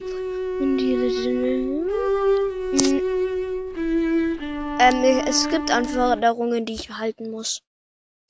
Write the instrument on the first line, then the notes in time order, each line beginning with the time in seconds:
viola
0.00 F#4
1.89 G4
2.49 F#4
3.76 E4
4.39 D4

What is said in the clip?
hm, ähm, es gibt Anforderungen, die ich halten muss.